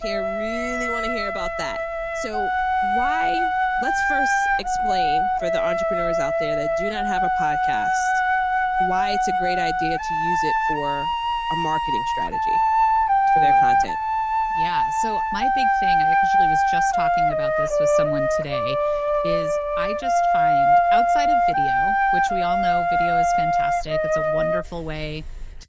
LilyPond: \new Staff \with { instrumentName = "flute" } { \time 4/4 \tempo 4 = 78 e''2. fis''4~ | fis''4 g''4 fis''4 e''4~ | e''4 fis''2.~ | fis''4 a''4 ais''2 |
a''4 g''4 a''2 | g''2 f''8 dis''8 d''8 dis''8 | d''2 f''2 | g''4 f''2 dis''4 | }